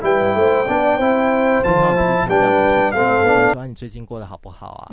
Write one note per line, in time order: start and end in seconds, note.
0.00 0.34 G3
0.00 0.65 E4
0.00 0.36 B4
0.00 1.63 G5
0.34 0.67 A3
0.34 0.67 C5
0.67 0.99 B3
0.67 1.00 D4
0.67 0.97 D5
0.97 1.63 C4
0.97 1.64 E4
0.97 2.26 C5
1.63 2.28 F3
1.63 1.95 F4
1.63 2.28 A5
1.95 2.28 E4
2.28 2.92 G3
2.28 2.94 D4
2.28 2.92 B4
2.28 2.91 G5
2.91 3.22 A3
2.91 3.25 C4
2.91 3.54 A4
2.91 3.54 F5
3.22 3.54 B3
3.22 3.54 D4